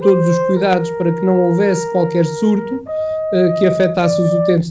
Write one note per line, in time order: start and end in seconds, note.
0.00 0.56 C5
0.56 2.84 A#4
2.85 4.00 D#5
4.01 4.58 D5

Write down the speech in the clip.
todos os cuidados para que não houvesse qualquer surto que afetasse os utentes